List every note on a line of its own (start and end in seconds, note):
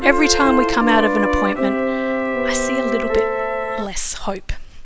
0.00 1.54 F4
0.00 0.40 F4
0.00 0.80 A4
0.00 0.78 C5
0.44 0.79 E4
0.78 1.56 D4
0.78 1.55 B4
0.78 1.55 D5
1.55 2.33 C4
1.55 3.08 G4
1.55 3.86 C5
1.55 3.86 E5
2.33 3.08 B3
3.08 3.85 A3
3.08 3.85 A4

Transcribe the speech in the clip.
Every time we come out of an appointment, I see a little bit less hope